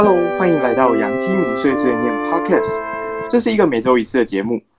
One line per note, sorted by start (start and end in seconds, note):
0.00 0.81 B3
0.00 1.68 G4
0.00 0.83 D5
0.00 0.86 G5
0.81 1.65 C4
0.81 1.66 C5
0.81 1.65 E5
1.65 2.51 D4
1.65 2.51 F4
1.65 3.33 A4
1.65 2.48 D5
2.51 3.34 A3
2.51 3.37 E4
2.51 3.34 C5